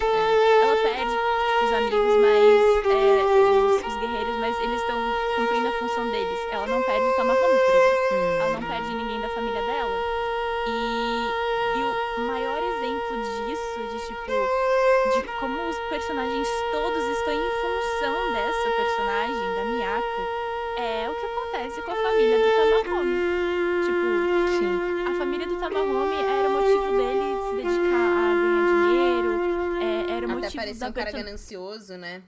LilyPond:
\new Staff \with { instrumentName = "violin" } { \time 4/4 \tempo 4 = 63 a'4 ais'4 gis'4 g'4 | ais'2. c''4~ | c''4 ais'2.~ | ais'2. c''4 |
ais'1~ | ais'2. a'4 | f'2. g'4~ | g'4 f'2. | }